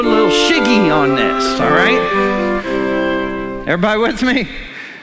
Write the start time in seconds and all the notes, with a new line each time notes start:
0.00 D4 F4 A4 F5
0.51 B3 D4 G4
1.02 C4 E5
1.58 F3 A4 D5
2.09 G3 B3 G4
2.37 F4
2.61 C3 G3 E4 C5